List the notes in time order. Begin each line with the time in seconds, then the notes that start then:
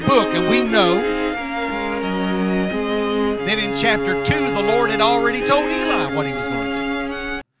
0.00 C4 D#4 G#4 D#5
0.32 F#4
0.66 C#4 F4 G#4 F5
1.01 C4 D#4
1.34 A#3 C#4 A#4
1.70 G#3
2.01 F#3 D#5
2.68 G#3 C4 G#4
3.36 C#3 C#4 F5
5.39 C4 D#4 G#5
6.07 C#4 F5
7.10 F#5